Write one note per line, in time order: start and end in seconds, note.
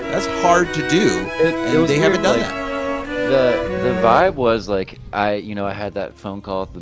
0.00 0.61 C#4
0.00 0.61 E4
0.00 0.63 A#4
0.00 0.62 E5
0.64 1.24 D#4
0.64 1.22 F#4
0.64 2.46 B4
0.64 1.25 F#5
1.22 2.44 E4
1.22 1.85 E4
1.22 1.55 G#5
1.56 1.85 F#5
1.85 2.45 G#3
1.85 3.06 E5
2.44 3.05 A#3
2.44 3.05 C#4
2.44 3.07 C#5
3.05 3.65 B3
3.05 3.34 D4
3.05 3.94 B4
3.05 3.69 D5
3.34 3.65 E4
3.65 4.26 F#3
3.65 4.28 F#4
3.65 4.30 C#5
3.94 4.25 A#4